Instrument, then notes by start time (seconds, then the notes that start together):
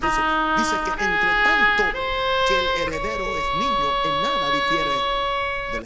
oboe
0.01 D#4
0.97 G#4
1.94 C5
2.91 C#5